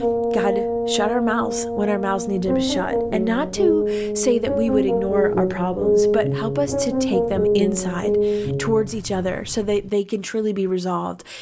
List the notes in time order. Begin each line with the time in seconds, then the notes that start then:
0.00 A#3
2.47 C4
2.68 C#4
2.91 A#3
3.11 F#3
3.55 G#3
4.46 C#4
4.67 C4
4.87 A#3
5.09 G#3
5.34 F#3
5.79 G#3
6.23 C#3
6.70 C#4
6.91 C4
7.12 A#3
7.36 G#3
7.57 F#3
8.02 G#3
8.45 C#3